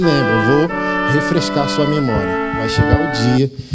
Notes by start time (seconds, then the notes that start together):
0.01 E3 E4 G4 B4
0.67 F#3 D4 A4 D5
1.33 G3 B4 E5
2.05 A3 C#4 A4
2.72 D3 D4 F#5
3.07 C#4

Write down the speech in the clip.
lembra, eu vou refrescar sua memória. Vai chegar o dia